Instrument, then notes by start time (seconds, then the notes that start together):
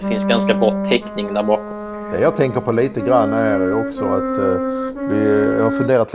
bassoon
0.00 G3
0.98 G#3
2.94 C#4
3.95 C4
4.94 C#4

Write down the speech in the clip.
finns ganska bra täckning där bakom. Det jag tänker på lite grann är också att eh, jag har funderat